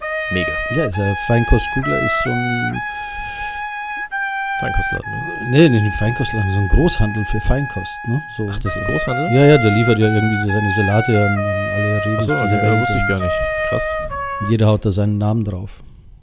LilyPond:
\new Staff \with { instrumentName = "trumpet" } { \time 4/4 \tempo 4 = 132 dis''2 gis''2 | e''4 fis''4 gis''2~ | gis''4 g''2 gis''4~ | gis''1~ |
gis''2. dis''4 | f''2 fis''4 gis''4 | fis''8 f''8 dis''2 f''4~ | f''4 dis''2 cis''4 | }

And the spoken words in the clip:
Mega. Ja, ist ja Feinkostkugler ist so ein, Feinkostladen, ne? nee, nicht ein Feinkostladen, so ein Großhandel für Feinkost, ne? So, Ach, das ist ein Großhandel? Ja, ja, der liefert ja irgendwie seine Salate an, an alle Rebus Achso, dieser okay, ja, wusste ich gar nicht. Krass. Jeder haut da seinen Namen drauf.